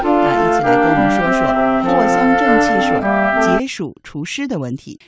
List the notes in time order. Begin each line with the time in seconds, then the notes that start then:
0.00 D4 F4 A4 F5
0.33 A3
0.61 A#3 D4 G4
0.95 G3
1.23 C4 E5
1.54 C3
1.81 F3 A4 F5
2.41 D3 D4
2.74 C4
3.01 G3 A#3 G4 E5
3.31 A3 C4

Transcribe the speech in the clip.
那一起来跟我们说说藿香正气水。解暑除湿的问题。